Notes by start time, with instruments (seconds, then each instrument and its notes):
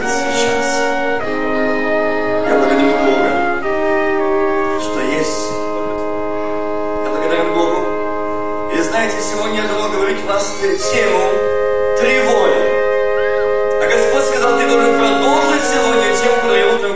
0.00 double bass A#3, horn C#4, violin A#4, trumpet F#5
1.20 double bass C4, horn D#4, violin G#4, trumpet D#5
2.42 double bass C#4, trumpet F5
3.32 horn F4
3.62 double bass D#4, horn D#4, violin G4, trumpet D#5
4.19 trumpet C#5
4.77 double bass G#3, violin G#4, trumpet C5
10.79 horn G#4, violin C5, trumpet D#5
14.40 double bass C#4, violin C#5, trumpet F5
15.59 double bass C4, horn A#4, trumpet F#5
16.20 double bass A#3